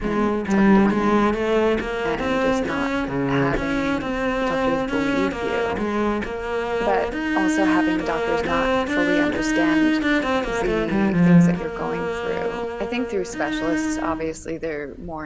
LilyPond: \new Staff \with { instrumentName = "cello" } { \time 4/4 \tempo 4 = 135 gis4 g4 gis4 a4 | ais4 c'4 cis'4 cis4 | cis'4 c'2 cis'4 | ais4 gis4 ais2 |
dis'2 ais4 c'4 | d'4 dis'4. d'8 c'8 ais8 | a8 g8 f4 ais2~ | ais2 dis'2 | }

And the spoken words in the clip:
and talking to women and just not having doctors believe you but also having doctors not fully understand the things that you're going through. I think through specialists obviously they're more